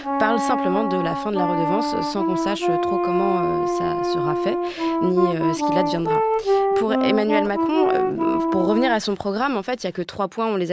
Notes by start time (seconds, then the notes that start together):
0.00 C#4
1.31 D4
2.14 E4
2.57 F4
4.74 E4
5.13 F4
5.35 E4
5.56 D4
6.04 A4
6.41 G4
6.85 C4
7.25 D4
7.51 E4
7.71 F#4
8.13 E4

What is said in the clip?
parle simplement de la fin de la redevance sans qu'on sache trop comment ça sera fait, ni ce qu'il adviendra. Pour Emmanuel Macron, pour revenir à son programme, en fait, il y a que trois points, on les